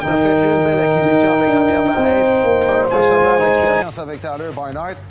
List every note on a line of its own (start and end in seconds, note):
0.00 1.01 D#3
0.00 2.89 D#4
0.00 1.93 A#4
0.00 2.86 G5
1.01 1.46 D#4
1.46 1.94 D4
1.93 2.42 C4
1.93 3.83 C5
2.42 2.90 A#3
2.89 3.83 G#3
2.89 3.38 F4
2.89 3.83 G#5
3.38 3.83 D#4